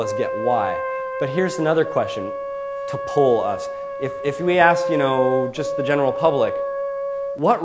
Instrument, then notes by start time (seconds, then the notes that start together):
horn
0.01 C5
1.81 C#5
4.58 C5
5.55 C#5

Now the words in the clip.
us get why. But here's another question to pull us. If, if we ask, you know, just the general public, what